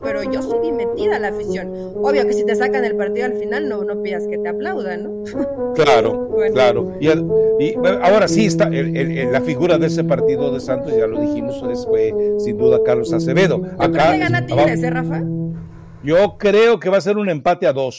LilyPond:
\new Staff \with { instrumentName = "tuba" } { \time 4/4 \tempo 4 = 124 cis'8 c'8 ais4 gis4 fis4 | gis1~ | gis2. cis'8 b8 | a8 b8 a8 gis8 fis8 e8 a4 |
b4 e2 b4 | e4 a8 b8 cis'8 a8 d'8 cis'8 | b8 a8 gis4 a4 e4 | fis8 e8 dis8 b,8 e2 | }